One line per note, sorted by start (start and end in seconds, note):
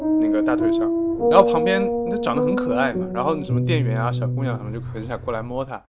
0.00 0.58 D#4
0.59 1.17 E4
1.19 2.34 A#3
2.34 2.92 B3
2.92 3.48 F#3
3.48 4.65 B2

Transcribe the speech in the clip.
那个大腿上，然后旁边那长得很可爱嘛，然后什么店员啊、小姑娘什么就很想过来摸它，